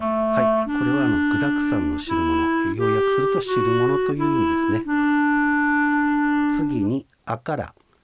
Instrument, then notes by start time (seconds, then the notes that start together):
clarinet
0.00 A3
0.66 D4
2.06 E4
2.76 G4
3.44 F#4
4.17 E4
4.83 D4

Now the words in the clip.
はいこれはあの具沢山の汁物。えー要約すると汁物という意味ですね。次にあから。